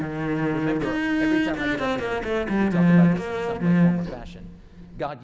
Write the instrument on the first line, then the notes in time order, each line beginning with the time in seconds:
cello
0.00 D#3
0.83 D#4
1.57 D4
1.78 C4
1.99 A#3
2.23 A3
2.49 G3
2.71 F3
3.16 A#3
3.60 F3